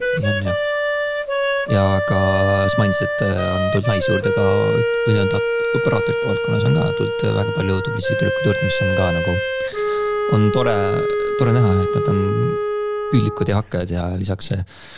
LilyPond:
\new Staff \with { instrumentName = "clarinet" } { \time 4/4 \tempo 4 = 142 b'8 cis''8 d''2 cis''4 | d''1 | dis''4 d''8 c''8 ais'2~ | ais'1~ |
ais'2. c''4~ | c''2. gis'4~ | gis'1~ | gis'1 | }